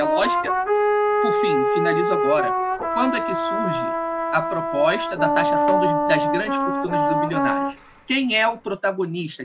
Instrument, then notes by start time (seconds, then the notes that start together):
trombone
0.00 D#4
0.22 F4
0.47 F#4
0.66 G#4
2.37 F#4
2.81 E4
5.16 D4
6.45 C#4
6.88 D4
7.31 C#4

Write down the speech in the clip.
a lógica. Por fim, finalizo agora. Quando é que surge a proposta da taxação dos, das grandes fortunas dos bilionários. Quem é o protagonista?